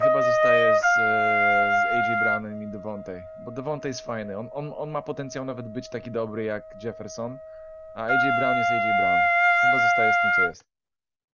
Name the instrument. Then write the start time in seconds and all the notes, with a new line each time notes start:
trumpet
0.00 D#5
0.82 F5
2.43 D#5
8.08 F5